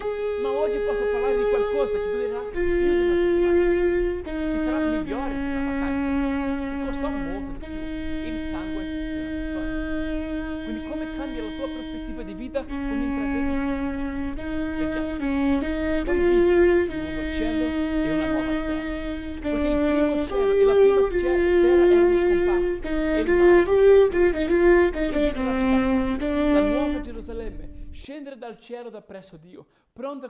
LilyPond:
\new Staff \with { instrumentName = "viola" } { \time 4/4 \tempo 4 = 71 gis'2. f'4~ | f'4 dis'4 cis'2~ | cis'4 dis'2.~ | dis'2. cis'4~ |
cis'4 dis'4 cis'8 dis'8 f'4 | dis'2. d'4 | g'4 f'2 dis'8 f'8 | g'8 f'16 dis'16 f'8 dis'16 d'16 c'4 d'4 | }